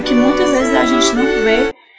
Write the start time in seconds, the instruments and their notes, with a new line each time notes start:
0.00 cello B3, viola D4, violin F#4 D5
0.57 cello C#4, violin E4 E5, viola A4
0.88 viola G4
1.14 cello D4, viola F#4, violin A4 F#5
1.44 cello C#4, viola E4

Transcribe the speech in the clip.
que muitas vezes a gente não vê